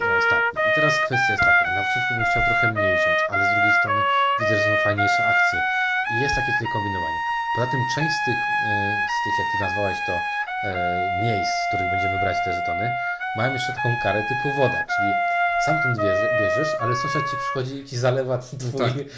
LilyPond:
\new Staff \with { instrumentName = "trumpet" } { \time 4/4 \tempo 4 = 109 ais'4 dis''4 g''8 f''8 fis''4 | f''4 dis''4 f''4 cis''4 | dis''4 f''4 fis''4 gis''4 | ais''2~ ais''8 gis''4.~ |
gis''8 ais''4 gis''4. fis''8 f''8~ | f''1 | fis''4 gis''2 f''4~ | f''4 dis''4. cis''4. | }